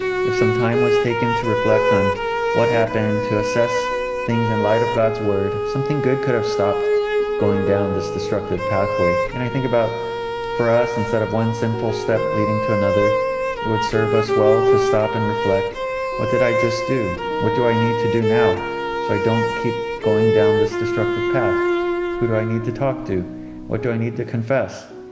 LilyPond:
\new Staff \with { instrumentName = "violin" } { \time 4/4 \tempo 4 = 84 fis'4 gis'8 ais'8 b'4 ais'4 | b'2 ais'4 gis'4~ | gis'1 | c''4 ais'2.~ |
ais'4 c''2 ais'8 gis'8 | g'4 ais'4 c''2 | ais'4. a'8 ais'2 | a'4 f'2. | }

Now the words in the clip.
if some time was taken to reflect on what happened, to assess things in light of God's Word, something good could have stopped going down this destructive pathway. And I think about for us, instead of one sinful step leading to another, it would serve us well to stop and reflect what did I just do? What do I need to do now so I don't keep going down this destructive path? Who do I need to talk to? What do I need to confess?